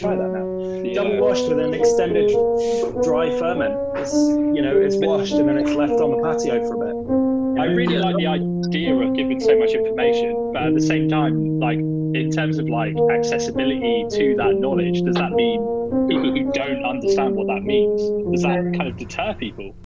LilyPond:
\new Staff \with { instrumentName = "tuba" } { \time 4/4 \tempo 4 = 102 fis2 b4 ais8 gis8 | ais4 b4 cis'4 d'4 | g4 d'4 ais2 | c'4 f2 c'4 |
a4 ais4 dis2~ | dis2 ais4 c'8 ais8 | gis8 g8 f4 ais4 c'4 | cis'4 g4 gis4 f4 | }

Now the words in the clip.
try that now yeah. double washed with an extended dry ferment it's you know it's washed and then it's left on the patio for a bit you I really Yeah. like the idea of giving so much information, but at the same time, like in terms of like accessibility to that knowledge, does that mean people who don't understand what that means? Does that kind of deter people,